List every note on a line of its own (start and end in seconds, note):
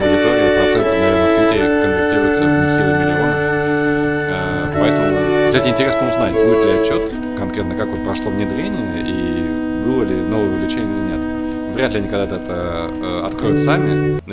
0.00 0.79 D4
0.00 0.79 F#4
0.00 6.30 A4
0.00 0.76 D5
0.76 1.58 C#4
0.76 1.56 E4
0.76 1.55 E5
1.56 4.72 D4
1.56 2.37 D4
1.56 4.73 F#5
2.37 4.73 D3
4.73 5.52 D4
4.73 5.52 F#4
4.73 5.12 E5
5.14 5.53 D5
5.52 6.31 C#4
5.52 7.10 E4
5.52 6.30 E5
6.30 7.10 A3
6.30 7.10 C#5
6.30 14.19 F#5
7.10 13.41 B3
7.10 13.43 D#4
7.10 14.19 B4
13.43 14.19 D3
13.43 14.19 F#4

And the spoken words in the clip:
аудитории, а проценты, наверное, в Твиттере конвертируются в нехилые миллионы. Э, поэтому, кстати, интересно узнать, будет ли отчет конкретно, как вот прошло внедрение и было ли новое увлечение или нет. Вряд ли они когда-то это э, откроют сами, но